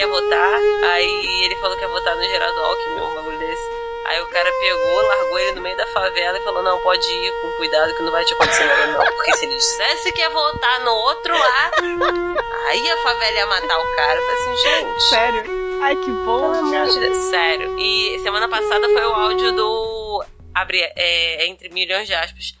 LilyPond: \new Staff \with { instrumentName = "violin" } { \time 4/4 \tempo 4 = 97 gis'2 ais'2~ | ais'2. c''4~ | c''4 ais'2.~ | ais'1~ |
ais'2. f'4 | ais'2 b'2 | ais'4 fis'2.~ | fis'2 gis'4 fis'4 | }